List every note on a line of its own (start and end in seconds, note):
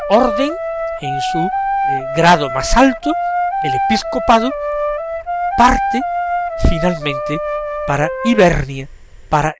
0.00 0.49 D5
0.49 0.99 E5
1.01 1.50 F#5
1.50 1.99 G5
1.99 2.99 E5
3.01 3.50 F5
3.50 4.00 G5
4.02 4.50 E5
4.50 4.97 D5
4.97 5.22 E5
5.25 5.50 F5
5.50 5.99 G5
5.99 6.49 F5
6.49 6.99 E5
7.00 8.00 D5
8.00 8.50 C5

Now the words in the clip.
orden en su eh, grado más alto, el episcopado, parte finalmente para Hibernia, para